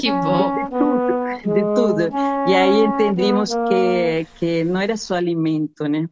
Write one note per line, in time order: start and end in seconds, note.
0.00 0.68 C#4
0.68 1.38 B3
1.40 2.08 G#3
2.08 3.13 C#4
3.13 3.45 B3
3.45 4.15 A#3